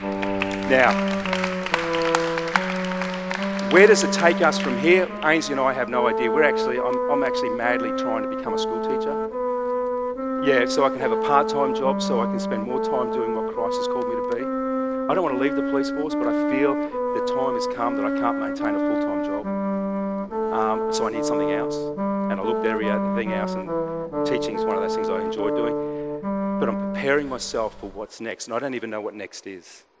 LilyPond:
\new Staff \with { instrumentName = "bassoon" } { \time 4/4 \tempo 4 = 71 g,4 g8 fis8 e4 fis4 | g2 gis4 a4 | b4 c'4 a4 b4 | c'4 a4 g4 a4 |
b4 c'4 cis'4 d'4 | b4 cis'4 d'4 g4 | a4 d4 g8 a8 g8 fis8 | e8 d8 a4 d4 g4 | }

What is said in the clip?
Now, where does it take us from here? Ainsley and I have no idea. We're actually, I'm, I'm actually madly trying to become a school teacher. Yeah, so I can have a part time job, so I can spend more time doing what Christ has called me to be. I don't want to leave the police force, but I feel the time has come that I can't maintain a full time job. Um, so I need something else. And I looked at everything else, and teaching is one of those things I enjoy doing. But I'm preparing myself for what's next, and I don't even know what next is.